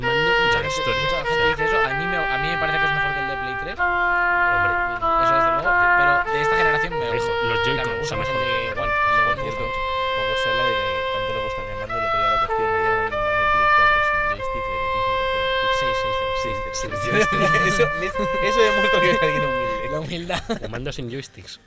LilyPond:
\new Staff \with { instrumentName = "oboe" } { \time 4/4 \tempo 4 = 96 ais'4 c''4 ais'8 a'8 g'4~ | g'2 f'2 | e'4 f'4 a'4 ais'4~ | ais'4 c''4 d''4 c''4~ |
c''2. e''4 | a'4 d''2 c''4~ | c''2. d''4~ | d''4 c''2. | }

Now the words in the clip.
mando Mucha de la gente, historia. mucha O gente sea, dice eso. A mí, me, a mí me parece que es mejor que el de Play 3. Hombre, Eso desde luego. de- Pero de esta generación me, lejos. Los claro, Joy-Con me gusta son más el mejor que de el de One. El de Por One me gusta cierto, mucho. poco se habla de que tanto le gusta ese mando. El otro día lo cogió, me dieron a mí un mando de Play 4 sin joysticks y le metí 5-0 en el FIFA. 6-6-0. Sí, 6-0. sí. eso, demuestra que es alguien humilde. La humildad. un mando sin joysticks.